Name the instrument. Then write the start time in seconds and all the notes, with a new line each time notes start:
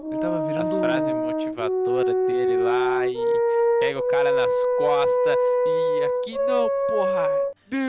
horn
0.00 D#4
1.57 F#4
3.14 A#4
3.95 B4
6.32 C#5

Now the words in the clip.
Ele tava As virando. frases motivadoras dele lá e pega o cara nas costas e aqui não, porra.